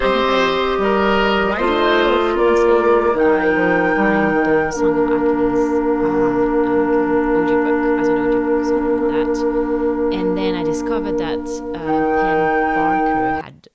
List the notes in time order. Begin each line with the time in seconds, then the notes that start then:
0.00 C4 G4 C5 D#5
0.77 G3 A#4
1.57 A3 F4 C5
2.34 A#3 A#4 D5
3.13 D#3 D#4 G5
3.55 F3
3.95 G3
4.33 D#3
4.73 A#3 D4 F5
11.81 D#3 D#4 G5